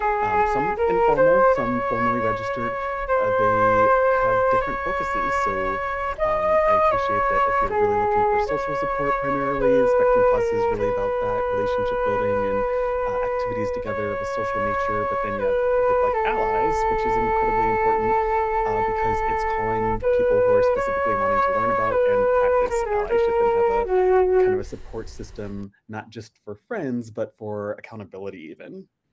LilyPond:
\new Staff \with { instrumentName = "flute" } { \time 4/4 \tempo 4 = 78 gis'4 ais'8 c''8 cis''2 | c''2 cis''2 | dis''4 cis''4 gis'4 cis''4~ | cis''8 b'4 ais'8 b'2~ |
b'2 cis''2 | b'4 a'2.~ | a'2 b'4 cis''4~ | cis''8 b'4 ais'16 gis'16 ais'4 fis'4 | }